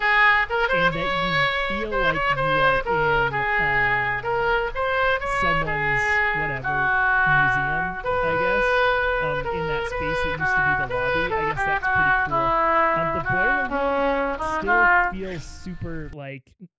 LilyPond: \new Staff \with { instrumentName = "oboe" } { \time 4/4 \tempo 4 = 127 gis'4 ais'8 c''8 cis''2 | c''8 cis''8 c''4 ais'4 gis'4~ | gis'4 ais'4 c''4 cis''4 | gis'2 fis'2~ |
fis'4 b'2. | ais'4 b'4 fis'4 b'4 | a'8 g'8 fis'4 e'2 | fis'4 cis'4. dis'8 f'4 | }